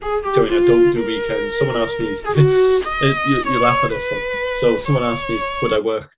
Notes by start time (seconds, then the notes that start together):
0.02 G#4
0.23 G4
0.49 F4
0.96 A#4
2.25 G#4
2.34 F#4
2.85 D#5
3.44 C#5
3.89 B4
4.84 C#5